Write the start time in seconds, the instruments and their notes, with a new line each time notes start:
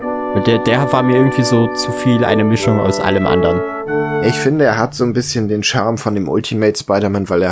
0.00 tuba B3, trombone D4, horn F#4, trumpet D5
2.25 tuba A3
2.58 tuba G3, horn B4, trumpet E5
3.22 tuba A3, trombone C#4, horn A4
3.85 tuba D3, trombone A3, trumpet F#5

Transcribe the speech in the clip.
Der, der war mir irgendwie so zu viel eine Mischung aus allem anderen. Ich finde, er hat so ein bisschen den Charme von dem Ultimate Spider-Man, weil er